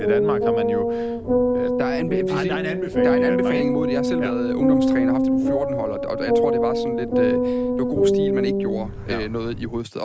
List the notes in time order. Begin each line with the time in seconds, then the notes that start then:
0.00 G#3
0.40 A#3
1.27 B3
2.08 F#3
2.94 B3
4.59 C4
5.44 C#4
6.26 A#3
7.11 B3
7.95 G3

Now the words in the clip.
I Danmark har man jo... Øh, Der er, en, Ej, der er en anbefaling Der er en anbefaling imod det. Jeg har selv Ja. ja. været ungdomstræner, haft et U14-hold, og jeg tror, det var sådan lidt... Øh, det var god stil, man ikke gjorde Ja. øh, noget i hovedstedet.